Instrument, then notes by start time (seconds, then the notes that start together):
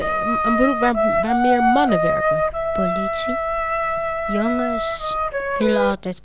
flute
0.00 D#5
0.93 E5
1.26 F#5
1.88 D#5
2.52 E5
4.99 D#5
5.32 C#5
5.60 B4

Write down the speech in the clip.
eh, een beroep waar, waar meer mannen werken? Politie. Jongens willen altijd